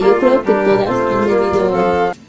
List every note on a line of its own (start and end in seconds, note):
0.00 0.20 A#3
0.00 0.22 A#3
0.00 0.43 F4
0.00 0.21 D5
0.21 0.42 A3
0.21 0.44 C4
0.21 0.42 C5
0.44 0.86 G3
0.44 0.86 D4
0.44 0.86 G4
0.44 0.84 A#4
0.84 1.28 A3
0.84 1.28 C4
0.84 1.72 F4
0.84 1.27 C5
1.27 1.68 A#3
1.27 1.71 A#3
1.27 1.70 D5
1.68 2.11 C4
1.68 2.13 A4
1.68 2.13 F5
1.74 2.13 F3